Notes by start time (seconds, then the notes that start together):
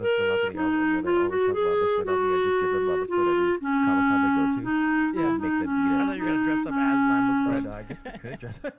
0.00 A#4
0.54 D#4
1.03 F4
1.28 F#4
1.52 G#4
2.03 F#4
3.07 F4
3.60 C#4
4.62 D#4
5.13 E4
5.38 D#4
5.63 C#4
6.15 D#4
6.66 C#4